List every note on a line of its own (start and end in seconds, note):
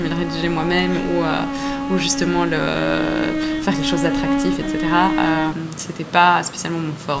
0.00 2.74 C#4
2.74 3.66 D#4
3.66 4.59 C#4
4.59 5.52 D#4